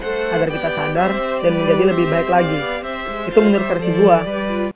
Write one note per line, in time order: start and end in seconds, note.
0.00 0.47 A3
0.00 0.47 A4
0.00 0.47 C5
0.00 0.48 F#5
0.47 0.94 B3
0.47 3.30 G4
0.47 0.97 D5
0.47 0.95 G5
0.95 1.45 C4
0.95 1.41 C5
0.95 1.39 E5
1.39 1.92 G3
1.39 1.87 B4
1.39 1.86 D5
1.87 2.34 C5
1.87 2.36 E5
1.93 2.59 C4
2.37 2.83 D5
2.37 2.83 F5
2.59 2.81 B3
2.81 3.05 C4
2.81 4.24 C5
2.81 3.30 E5
3.08 3.31 G#3
3.30 3.50 A3
3.30 3.54 F4
3.30 3.52 F5
3.50 3.74 G3
3.50 3.78 G4
3.50 3.75 E5
3.76 4.23 F3
3.76 4.23 A4
3.76 4.71 D5
4.23 4.71 G3
4.23 4.47 G4
4.23 4.71 B4
4.49 4.71 F4